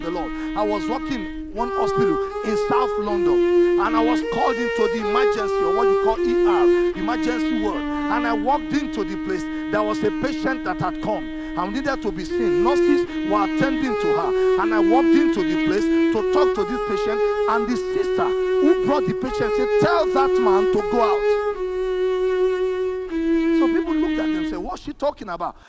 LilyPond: \new Staff \with { instrumentName = "viola" } { \time 4/4 \tempo 4 = 78 dis'2 g'4 gis'4 | f'4 dis'8 ais'4 gis'8 g'4 | f'4 dis'4 d'4 dis'4~ | dis'1 |
f'4 dis'4 gis'8 fis'8 e'4 | dis'8 e'8 fis'8 gis'4. fis'4~ | fis'4 gis'4 fis'4 gis'4 | fis'2 e'4 dis'4 | }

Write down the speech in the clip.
the Lord. I was working one hospital in South London. And I was called into the emergency or what you call ER, emergency ward. And I walked into the place. There was a patient that had come and needed to be seen. Nurses were attending to her. And I walked into the place to talk to this patient. And the sister who brought the patient said, Tell that man to go out. So people looked at them and said, What's she talking about?